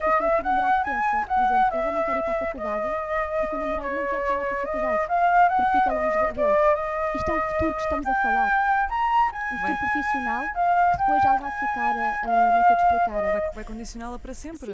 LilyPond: \new Staff \with { instrumentName = "flute" } { \time 4/4 \tempo 4 = 142 dis''8 e''8 fis''4 gis''4 fis''4 | e''2 dis''2~ | dis''4 cis''2 dis''4 | f''4 fis''4 dis''4 d''4 |
dis''2. g''4~ | g''4 ais''4 gis''2~ | gis''4 f''4 g''4 gis''4~ | gis''4 f''2 dis''4 | }